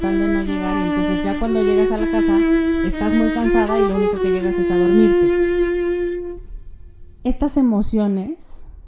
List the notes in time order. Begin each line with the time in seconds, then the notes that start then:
0.00 E4
0.46 D4
1.45 F#4
1.98 E4
2.92 D#4
3.43 F4
3.67 G4
3.92 G#4
4.16 F#4
4.40 F4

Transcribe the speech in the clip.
tal de no llegar y entonces ya cuando llegas a la casa estás muy cansada y lo único que llegas es a dormirte. Estas emociones,